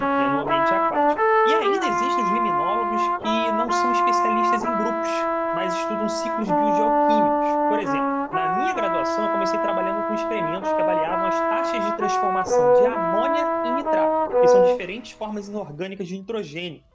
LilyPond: \new Staff \with { instrumentName = "trombone" } { \time 4/4 \tempo 4 = 130 cis'4 e'4 d'8 a'4 g'8 | f'2. e'4 | f'2 e'2~ | e'2 d'2~ |
d'4 cis'4 fis'4 e'4~ | e'2. dis'4 | e'2 fis'4 b4 | e'2 dis'4 b4 | }